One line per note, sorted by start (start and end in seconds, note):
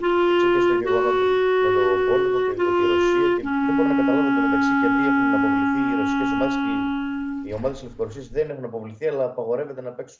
0.00 0.83 F4
0.83 2.54 F#4
2.55 3.41 F4
3.41 7.48 C#4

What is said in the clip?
Εξαιτίας των γεγονότων με τον πόλεμο και με τη Ρωσία και δεν μπορώ να καταλάβω εντωμεταξύ γιατί έχουν αποβληθεί οι ρωσικές ομάδες και οι- οι ομάδες της Λευκορωσίας δεν έχουν αποβληθεί, αλλά απαγορεύεται να παίξουν.